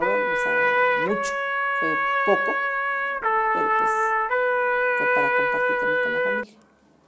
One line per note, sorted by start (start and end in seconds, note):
0.00 1.07 B4
1.08 3.22 C#5
3.22 4.29 A4
4.29 6.43 B4